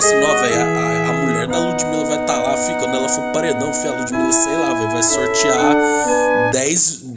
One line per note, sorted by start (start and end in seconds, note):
0.00 0.49 G#3
0.00 0.24 G#4
0.00 5.08 B4
0.00 0.48 D#5
0.26 0.49 F#4
0.48 1.45 E3
0.48 1.46 G#4
0.48 1.45 E5
1.45 4.12 B3
1.45 4.11 D#4
1.45 4.12 F#5
4.11 5.56 E4
4.11 5.10 E4
4.11 5.09 G#5
5.08 5.58 C#4
5.08 6.05 A4
5.08 5.57 E5
5.57 6.04 D4
5.57 6.52 D4
5.57 6.05 F#5
6.04 6.52 B3
6.04 6.52 B4
6.04 6.52 G#5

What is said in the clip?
assim, não, velho, a, a, a, mulher da Ludmilla vai estar tá lá, fi, quando ela for paredão, fi, a Ludmilla, sei lá, véio, vai sortear 10,